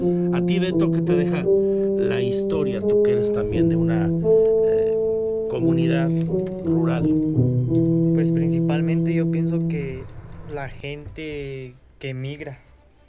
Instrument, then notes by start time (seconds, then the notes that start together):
tuba
0.00 F3
0.71 E3
1.07 F3
1.44 G3
2.80 G#3
3.53 E3
4.22 A3
5.58 E3
6.30 F#3
6.64 E3
6.99 D#3
7.35 B2
7.67 E3